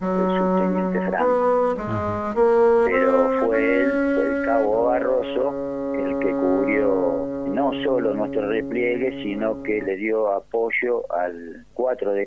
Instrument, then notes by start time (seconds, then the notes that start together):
bassoon
0.00 F#3
1.17 B3
1.77 G#3
2.34 A#3
2.90 C4
3.50 C#4
4.70 C#3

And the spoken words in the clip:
el subteniente Franco. Pero fue él, el cabo Barroso, el que cubrió no solo nuestro repliegue, sino que le dio apoyo al 4 de